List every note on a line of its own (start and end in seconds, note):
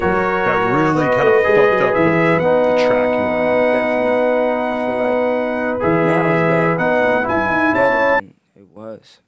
0.00 0.94 F#3
0.00 1.43 F#4
0.00 0.96 A#4
0.00 0.96 C#5
0.94 1.18 B3
0.94 7.74 B4
0.94 1.94 D#5
1.18 1.43 A3
1.43 1.70 G#3
1.43 2.40 G#4
1.70 1.94 F#3
1.94 2.39 E3
1.94 2.39 E5
2.39 5.78 B3
2.39 5.80 D#4
2.39 5.78 F#5
5.80 6.78 E3
5.80 6.76 G#4
5.80 6.78 E5
6.77 7.26 B3
6.77 7.22 D#4
6.77 7.26 F#5
7.22 8.19 E4
7.22 7.47 E4
7.22 7.74 G#5
7.47 7.72 D#4
7.72 8.20 C#4
7.72 8.20 C#5
7.72 8.20 A5